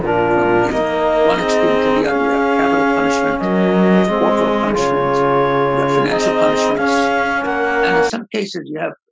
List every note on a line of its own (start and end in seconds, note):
0.00 0.67 A#2
0.00 0.72 D4
0.00 0.71 F4
0.00 0.69 A#4
0.69 1.38 A#3
0.69 2.06 D#4
0.69 1.36 A#4
0.69 2.04 D#5
1.36 2.05 C4
1.36 3.38 G#4
2.05 3.39 C#4
2.05 4.08 C#4
2.05 3.39 F5
3.39 4.08 F#3
3.39 4.08 A#4
3.39 4.74 D#5
4.08 4.75 G#3
4.08 4.74 C4
4.08 7.43 G#4
4.74 6.09 C#3
4.74 6.09 F4
4.74 6.09 C#5
6.09 6.76 C4
6.09 6.76 D#4
6.09 6.76 D#5
6.76 8.10 C#4
6.76 7.45 C#4
6.76 7.43 F5
7.43 8.10 A#3
7.43 8.10 A#4
7.43 8.10 F#5